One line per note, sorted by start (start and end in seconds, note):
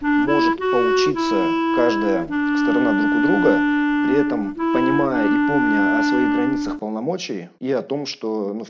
0.01 0.26 D4
0.26 0.54 E4
0.57 1.12 F#4
1.12 2.25 E4
2.28 4.54 D4
4.55 5.09 E4
5.09 6.79 D4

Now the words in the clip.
может поучиться каждая сторона друг у друга при этом понимая и помня о своих границах полномочий и о том, что, ну, в